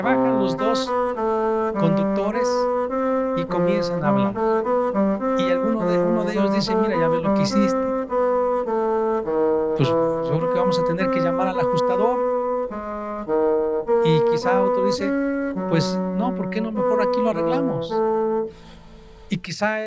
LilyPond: \new Staff \with { instrumentName = "bassoon" } { \time 4/4 \tempo 4 = 104 c4 c'8 b8 a4 g4 | b4 c'4 f4 g8 a8 | b8 g8 c'4 f4 g8 a8 | b8 g8 c'4 b4 a4 |
dis4 e4 b4 c'4 | b2 gis4 dis4 | ais4 b4 cis'4 fis4~ | fis4 b4 e4 a4 | }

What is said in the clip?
bajan los dos conductores y comienzan a hablar. Y alguno de, uno de ellos dice, mira, ya ves lo que hiciste. Pues yo creo que vamos a tener que llamar al ajustador. Y quizá otro dice, pues no, ¿por qué no mejor aquí lo arreglamos? Y quizá